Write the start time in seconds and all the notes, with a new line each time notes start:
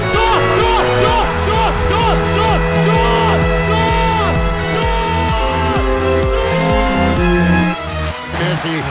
0.00 A#3 F#4 C#5 F#5
0.35 E5
0.62 B3 B4 D#5
1.21 E3 G#4 E5
5.36 C4 G4 C5
6.26 A#3
6.56 G#3 C4 F5
6.87 G3
7.14 F3 F4 G#5
7.44 D#4